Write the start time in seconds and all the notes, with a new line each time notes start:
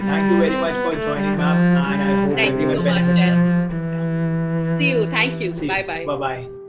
0.00 G3
0.46 C4
0.67 B3
0.94 A3
1.17 G3
1.37 F3
1.85 G3
2.32 C3
2.77 F3
3.71 E3